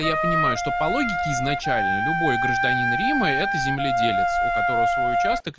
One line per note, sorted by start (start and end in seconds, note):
0.01 0.54 D#5
0.54 1.62 F5
1.62 3.77 G5
3.77 5.39 F5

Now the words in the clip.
ли я понимаю, что по логике изначально любой гражданин Рима это земледелец, у которого свой участок,